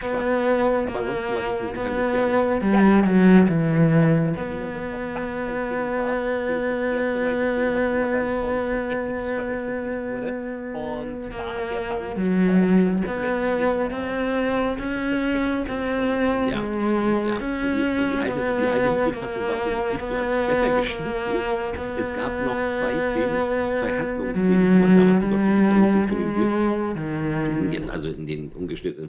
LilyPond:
\new Staff \with { instrumentName = "cello" } { \time 4/4 \tempo 4 = 69 b4 ais4 b4 g8 fis8 | e4 b2.~ | b1~ | b4 ais4 fis4 b4 |
c'4 cis'4 c'4 gis4 | cis'4 b4 ais4 b4 | ais4 b2. | fis4 g4 gis4 dis4 | }